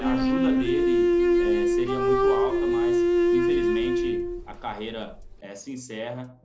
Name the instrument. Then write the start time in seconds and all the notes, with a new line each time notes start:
viola
0.00 C4
0.64 F4
1.87 G4
2.49 F4